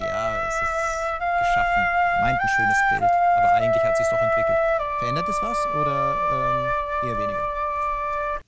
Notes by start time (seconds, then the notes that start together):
0.00 E5
1.19 F5
2.39 G5
3.00 F5
3.59 E5
4.78 D5